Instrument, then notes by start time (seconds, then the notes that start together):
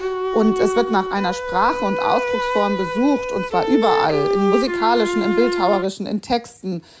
violin
0.00 F#4
1.16 B4
3.50 A4
4.11 G4
4.66 F4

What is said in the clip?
Und es wird nach einer Sprache und Ausdrucksform gesucht, und zwar überall, in musikalischen, im bildhauerischen, in Texten,